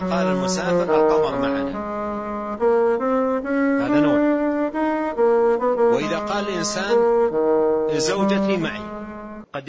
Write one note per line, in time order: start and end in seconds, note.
0.00 0.64 F#3
0.64 0.85 F3
0.86 1.28 D#3
1.28 1.70 C#3
1.72 2.58 G#3
2.58 2.98 A#3
2.98 3.41 C4
3.43 3.86 C#4
3.86 4.72 D4
4.72 5.15 D#4
5.15 5.58 A#3
5.59 5.76 B3
5.76 5.97 A#3
6.00 6.85 G#3
6.87 7.30 A#3
7.30 8.16 D#3
8.16 8.59 G3
8.59 9.44 G#3